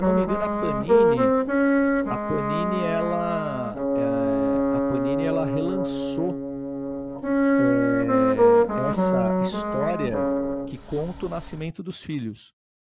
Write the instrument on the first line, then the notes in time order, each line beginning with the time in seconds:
bassoon
0.00 F#3
0.26 G#3
0.87 A#3
1.15 C4
1.47 C#4
2.05 G#3
3.73 C#3
7.21 C#4
8.06 C4
8.36 A#3
8.67 G#3
8.95 F#3
9.51 G#3
10.11 C#3